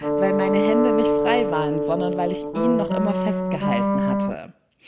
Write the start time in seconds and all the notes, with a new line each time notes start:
0.00 D3
2.52 E3
2.88 F#3
3.59 G3